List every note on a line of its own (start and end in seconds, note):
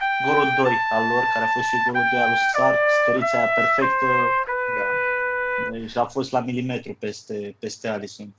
0.00 0.64 G5
0.64 1.92 A5
1.93 2.54 G5
2.54 3.18 D5
3.20 3.81 E5
3.81 4.44 C5
4.47 5.75 B4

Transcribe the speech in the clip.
golul 2 al lor, care a fost și golul 2 al lui Sar, scărița aia perfectă, Da. și a fost la milimetru peste, peste Alisson.